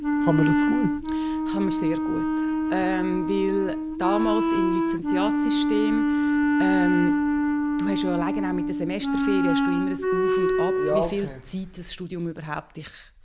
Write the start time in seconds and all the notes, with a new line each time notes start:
0.00 D4
1.00 D#4
3.98 E4
5.01 D4
8.99 C#4
9.98 F#4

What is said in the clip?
Kann man das gut? Kann man sehr gut. ähm, weil damals im Lizenziatsystem ähm, du hast ja alleine auch mit der Semesterferien hast du immer ein Auf und Ab, Ja, wie viel okay. Zeit das Studium überhaupt dich